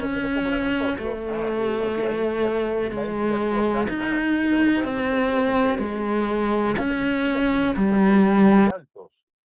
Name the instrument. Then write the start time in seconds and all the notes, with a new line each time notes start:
cello
0.00 C#4
0.98 A3
2.90 G#3
3.88 D#4
4.84 C4
5.78 G#3
6.78 C#4
7.76 G3